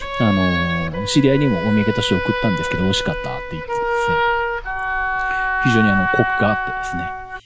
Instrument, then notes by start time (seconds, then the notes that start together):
oboe
0.00 C#5
0.92 B4
3.68 A#4
4.64 F#4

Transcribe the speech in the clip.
あの知り合いにもお土産として送ったんですけど、美味しかったって言ってですね、非常にあの、コクがあってですね、